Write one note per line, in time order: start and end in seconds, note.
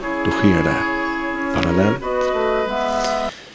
0.00 1.32 C#3
0.00 1.98 E4
0.00 1.65 G#4
0.00 1.98 C#5
1.32 1.98 C#4
1.65 1.98 A#4
2.00 2.32 B3
2.00 2.66 F#4
2.00 3.29 B4
2.00 2.68 D#5
2.32 2.65 A3
2.66 3.29 G#3
2.66 3.29 B3
2.66 3.29 E5